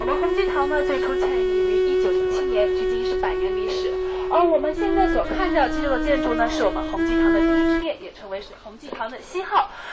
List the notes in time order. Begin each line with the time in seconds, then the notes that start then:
0.00 F#4
4.76 E4
5.24 D#4
6.96 E4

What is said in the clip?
我们弘济堂呢，最初建立于一九零七年，距今是百年历史。而我们现在所看到这座建筑呢，是我们弘济堂的第一支店，也称为是弘济堂的西号。